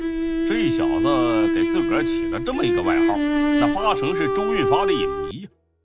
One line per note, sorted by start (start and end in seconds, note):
0.00 2.50 E4
2.54 2.84 F4
2.84 3.14 E4
3.14 3.76 D4
3.77 5.31 G4